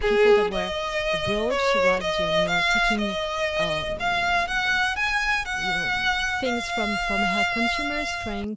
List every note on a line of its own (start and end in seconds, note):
0.01 0.51 G#4
0.51 1.50 D#5
1.50 2.00 C#5
2.00 2.47 D#5
2.47 2.97 F5
2.98 3.97 D#5
3.99 4.47 F5
4.47 4.96 F#5
4.96 5.45 G#5
5.45 6.44 F#5
6.44 8.42 F5